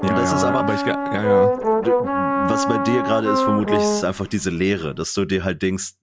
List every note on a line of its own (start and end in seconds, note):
0.00 1.21 C#4
1.21 1.61 B3
1.62 1.83 A3
1.83 2.03 B3
2.03 3.23 C#4
3.23 3.63 C4
3.64 4.04 G#3